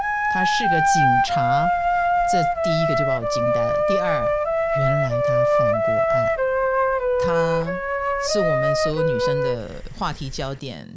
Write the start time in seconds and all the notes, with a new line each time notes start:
0.00 G#5
0.62 G5
1.27 F5
2.55 E5
3.21 D5
4.45 E5
5.09 D5
5.72 E5
6.37 C5
6.99 B4
7.65 C#5
8.27 D#5
8.95 B4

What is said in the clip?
他是个警察，这第一个就把我惊呆了。第二，原来他犯过案，他。是我们所有女生的话题焦点。